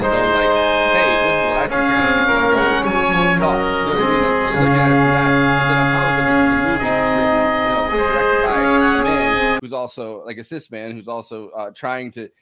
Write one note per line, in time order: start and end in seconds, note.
0.00 1.68 G#3
0.00 1.70 D#4
0.00 0.55 C5
0.00 1.70 C5
0.55 1.68 G#5
1.68 1.97 C#4
1.68 3.96 C#4
1.68 2.26 G#4
1.68 2.56 F5
1.99 2.28 C4
2.27 2.56 A#3
2.27 2.82 A#4
2.56 2.84 G#3
2.56 2.85 F#5
2.82 3.10 F#3
2.82 3.38 C#5
2.82 3.41 G#5
3.10 3.39 F3
3.39 3.95 F#3
3.39 3.95 A#4
3.39 4.54 D#5
3.97 4.54 G#3
3.97 4.55 C4
3.97 7.94 G#4
4.55 6.23 C#3
4.55 6.81 C#4
4.55 6.78 F5
6.23 6.80 C#4
6.78 7.91 C4
6.78 7.90 D#4
6.78 8.48 D#5
7.90 8.48 G#3
7.90 9.60 G#4
7.97 8.49 C5
8.49 9.34 C#4
8.49 9.06 C#5
8.49 8.80 F5
8.80 9.03 F#5
9.03 9.60 D#5
9.03 9.60 G#5
9.34 9.60 C4